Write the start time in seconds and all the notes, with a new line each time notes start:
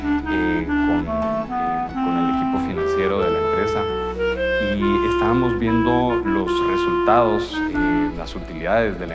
0.00 D4
0.22 D#4
0.64 D4
1.04 A3
1.47 B3
1.93 C4
2.73 G4
3.14 A4
4.16 A#4
4.36 C5
4.78 F4
5.62 E4
6.06 F4
6.22 E4
6.43 F4
7.49 D#4
7.70 D4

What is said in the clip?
eh, con, con, el equipo financiero de la empresa y estábamos viendo los resultados, las utilidades de la